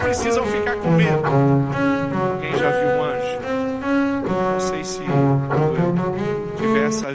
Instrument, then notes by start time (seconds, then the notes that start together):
double bass
0.00 B3
0.21 A#3
0.43 G#3
0.84 E3
1.04 D#3
1.29 C#3
1.72 C#4
2.11 F#3
2.57 B3
3.43 C4
3.81 C#4
4.27 F#3
5.09 C#3
5.55 D#3
5.75 F3
5.97 F#3
6.16 G#3
6.60 A3